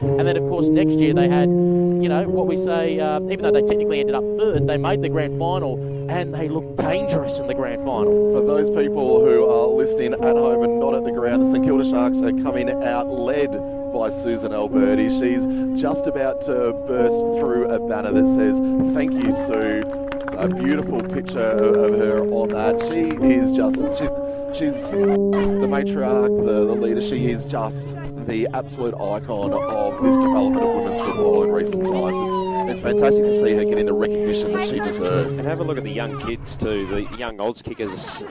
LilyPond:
\new Staff \with { instrumentName = "tuba" } { \time 4/4 \tempo 4 = 53 cis8 dis8 f4 fis4 gis4 | cis2 cis'4 gis4 | a4 ais4 c'4 cis'4~ | cis'4 c'4 cis'4 ais4 |
c'4 cis'4 fis4 gis4 | ais8 c'8 cis'4 g4 gis4 | cis2 cis'8 c'8 ais8 gis8 | fis4 gis2 cis4 | }